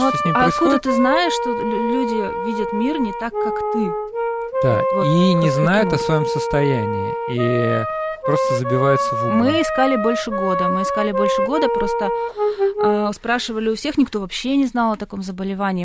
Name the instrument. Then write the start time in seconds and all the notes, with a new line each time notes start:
saxophone
0.00 D5
0.84 C5
1.22 A#4
3.30 G#4
4.10 A#4
4.51 C5
5.73 A#4
7.36 D#5
8.22 C5
8.61 C#5
9.44 D#5
10.28 C#5
11.11 C5
11.49 A#4
12.34 G#4
12.55 G4
12.72 G#4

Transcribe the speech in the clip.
Ну, что с ним а откуда происходит. ты знаешь, что лю- люди видят мир не так, как ты? Да, Вот- и не знают о своем состоянии. И просто забиваются в угол. Мы искали больше года. Мы искали больше года, просто спрашивали у всех, никто вообще не знал о таком заболевании.